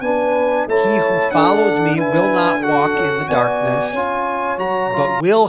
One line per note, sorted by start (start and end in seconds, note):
0.00 0.65 B3
0.00 0.68 D4
0.00 0.68 B4
0.00 0.66 G#5
0.66 1.31 A3
0.66 1.33 E4
0.66 1.34 C#5
0.66 1.30 A5
1.30 2.94 D4
1.30 1.96 D4
1.30 1.95 A4
1.30 1.96 F#5
1.95 2.61 E4
1.95 2.60 B4
1.95 2.62 G#5
2.60 3.92 F#4
2.60 3.25 A4
2.60 3.28 F#5
2.95 3.27 C#4
3.28 3.93 B3
3.28 3.90 D5
3.28 4.58 G#5
3.90 4.58 C#4
3.90 4.58 F4
3.90 5.21 C#5
4.58 5.21 F#3
4.58 4.90 F#4
4.58 5.21 A#5
4.92 5.21 F4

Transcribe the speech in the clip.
He who follows me will not walk in the darkness, but will